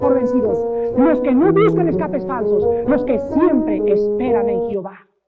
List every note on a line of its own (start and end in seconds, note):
0.00 0.47 B3
0.47 0.94 A#3
0.94 1.40 B3
1.40 1.87 E3
1.91 2.38 F#3
2.38 2.61 G#3
2.61 2.85 A#3
2.85 3.06 B3
3.06 3.30 C#4
3.31 3.77 D#4
3.77 4.24 G#3
4.26 4.74 A#3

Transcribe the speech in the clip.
por vencidos, los que no buscan escapes falsos, los que siempre esperan en Jehová.